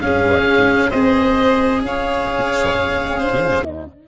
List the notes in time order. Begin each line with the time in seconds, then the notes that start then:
0.00 C#4 G#4 F5
0.89 C4 G#4 C5 D#5
1.81 C#4 C#5 F5
3.19 C5